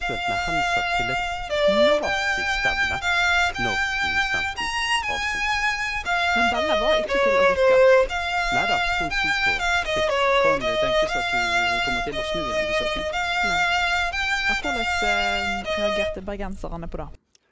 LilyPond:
\new Staff \with { instrumentName = "violin" } { \time 4/4 \tempo 4 = 119 f''2. d''4 | g''2 f''4 g''4~ | g''4 ais''4 gis''2 | f''4 dis''4 cis''4 c''4 |
f''2 g''4 f''8 dis''8 | cis''4 dis''4 f''2 | dis''2 f''2 | g''4 f''2 dis''4 | }